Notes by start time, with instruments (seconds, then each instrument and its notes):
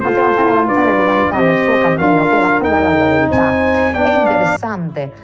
0.00 trombone F4, tuba F4, horn A4, trumpet C5
0.36 tuba E4
0.66 tuba D4, horn B4, trumpet D5
1.32 tuba C4, trombone G4, horn C5, trumpet D#5
1.97 tuba D4, trombone F4, horn A#4, trumpet F5
2.63 trombone D#4, tuba D#4, trumpet G5
3.28 tuba C4, horn C5, trumpet G#5
3.93 tuba B3, trombone D4, horn D5, trumpet G5
4.26 trumpet F5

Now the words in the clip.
poteva fare avanzare l'umanità nel suo cammino, che è l'approdare alla verità. È interessante